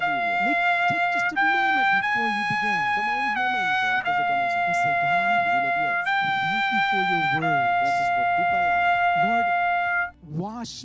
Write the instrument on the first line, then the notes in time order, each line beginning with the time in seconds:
trumpet
0.00 F5
1.35 G5
2.02 G#5
3.35 F#5
4.04 F5
6.05 G5
7.41 F5